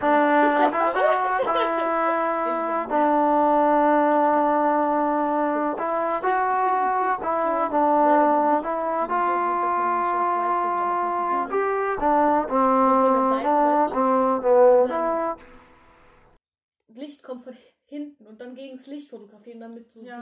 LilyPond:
\new Staff \with { instrumentName = "trombone" } { \time 4/4 \tempo 4 = 125 d'4. e'8 fis'4 e'4~ | e'2 d'2~ | d'1 | e'4 fis'2 e'4 |
d'2 e'4 f'4~ | f'1 | g'4 d'4 c'2 | d'4 c'4 b4 e'4 | }